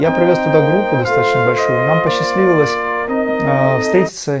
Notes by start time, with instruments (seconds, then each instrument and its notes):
0.00 trombone D#4, horn C5, trumpet G5
0.06 tuba C4
0.56 tuba A#3
1.04 tuba A3, trombone F4, trumpet F5
1.57 trumpet D#5
2.06 tuba A#3, trumpet D5
2.58 horn A#4
3.07 tuba C4, trombone D#4, trumpet D#5
3.61 horn A4